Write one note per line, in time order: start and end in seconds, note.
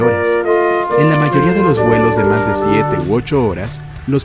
0.00 0.43 A#3
0.00 0.87 F4
0.00 0.44 A#4
0.00 0.43 D5
0.43 0.87 A3
0.43 1.76 F4
0.43 0.87 D#5
0.88 1.29 A#3
0.88 1.31 A#4
0.88 1.31 D5
1.29 1.73 F3
1.29 2.40 A4
1.29 1.75 C5
1.76 2.20 F#3
1.76 3.07 D4
1.76 2.16 D5
2.16 2.62 G3
2.16 2.60 A#4
2.42 2.85 G4
2.60 3.06 D3
2.60 3.04 A4
2.85 3.07 F#4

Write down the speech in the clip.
horas. En la mayoría de los vuelos de más de 7 u 8 horas, los